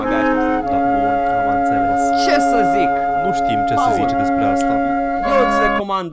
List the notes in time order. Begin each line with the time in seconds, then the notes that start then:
0.00 C4 D#4 G#4 G#5
0.34 F#5
0.62 C#4 F5
1.85 C#3
3.98 C#4
5.20 C#3 G#3 C#5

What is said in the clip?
abia aștept să văd. Da, bun, am înțeles. Ce să zic? Nu știm ce Paul. să zice despre asta. Eu îți recomand